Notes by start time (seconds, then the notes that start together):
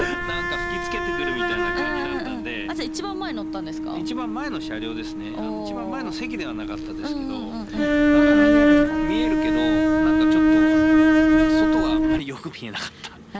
0.00 F4
2.20 D#4
7.77 D4
8.86 D#4